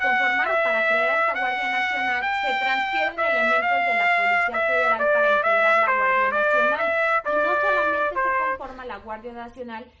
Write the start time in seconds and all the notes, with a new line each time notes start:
0.00 F#5
0.45 E5
1.34 F#5
2.21 G5
3.17 E5
3.62 F5
4.52 E5
4.98 D5
5.43 E5
5.87 C5
6.31 D5
6.78 E5
7.25 D5
8.15 C5